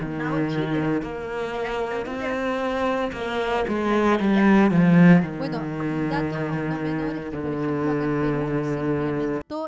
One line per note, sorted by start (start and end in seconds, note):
0.00 1.02 D#3
1.02 2.06 A#3
2.06 3.11 C4
3.12 3.65 A#3
3.68 4.19 G#3
4.19 4.70 G3
4.70 5.22 F3
5.22 7.32 D#3
7.32 9.42 D3